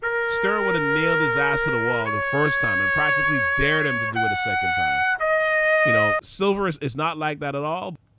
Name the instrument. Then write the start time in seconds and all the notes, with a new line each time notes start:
trumpet
0.02 A#4
2.05 C#5
4.14 F#5
5.20 D#5